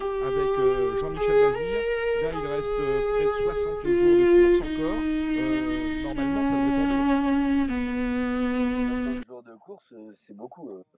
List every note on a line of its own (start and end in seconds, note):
0.00 1.15 G4
1.16 1.54 G#4
1.55 2.31 A#4
2.32 3.85 G#4
3.85 4.62 F4
4.63 6.15 D#4
6.15 7.68 C#4
7.68 9.22 B3